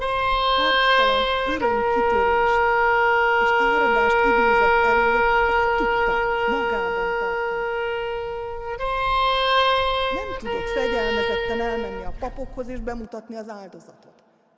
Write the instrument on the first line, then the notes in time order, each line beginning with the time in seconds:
oboe
0.00 C5
1.60 A#4
8.79 C5
10.44 A#4